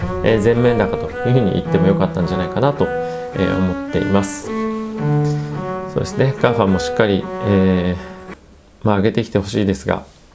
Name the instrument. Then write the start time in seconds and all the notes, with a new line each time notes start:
double bass
0.00 F#3
0.26 G#3
0.54 A#3
1.10 B3
1.65 E3
2.22 F#3
2.78 B3
3.35 C#4
3.88 D4
4.46 A3
4.99 D3
5.55 F#3
6.11 G#3
6.39 A#3
6.70 B3
7.20 F#3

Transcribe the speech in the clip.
え、全面高というふうに言ってもよかったんじゃないかなと、え、思っています。そうですね、ガーファンもしっかり、えー、まあ上げてきてほしいですが、